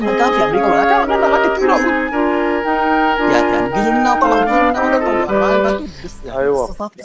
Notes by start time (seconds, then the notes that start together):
0.00 C4 G#4 D#5 G#5
0.51 C#4 F5
0.57 C#5
1.06 G4 A#4 D#5
1.57 C4 D#4 G#4 G#5
2.11 D4 F4 A#4
2.63 D#4 G5
3.15 D4 F4 G#5
3.69 D#4 G5
4.22 A3 C5 F5
4.46 B3 D4 D5
4.73 C4 D#4 G4 D#5
4.99 F4 A4
5.27 G3 G4 B4 D5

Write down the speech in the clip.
لما كان في أمريكا وهناك غنى أغاني كثير عود يعني يعني جزء منها طلع جزء منها ما يطلع. أنا ما عارف ذاته قصة يعني أيوة. قصة